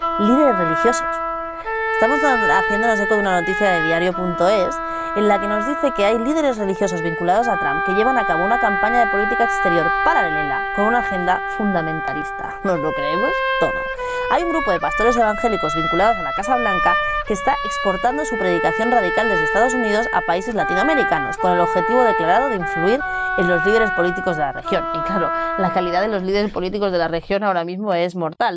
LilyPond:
\new Staff \with { instrumentName = "oboe" } { \time 4/4 \tempo 4 = 73 e'2 a'2 | gis'4 e'2. | a'4 g'2.~ | g'2.~ g'8 c''8~ |
c''4 b'8 cis''8 d''8 e''4. | d''4 cis''4 a'2~ | a'4 g'4 a'4. g'8 | fis'2 e'2 | }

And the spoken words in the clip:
líderes religiosos. Estamos haciéndonos eco de una noticia de diario.es en la que nos dice que hay líderes religiosos vinculados a Trump que llevan a cabo una campaña de política exterior paralela con una agenda fundamentalista. ¿Nos lo creemos? Todo. Hay un grupo de pastores evangélicos vinculados a la Casa Blanca que está exportando su predicación radical desde Estados Unidos a países latinoamericanos con el objetivo declarado de influir en los líderes políticos de la región. Y claro, la calidad de los líderes políticos de la región ahora mismo es mortal.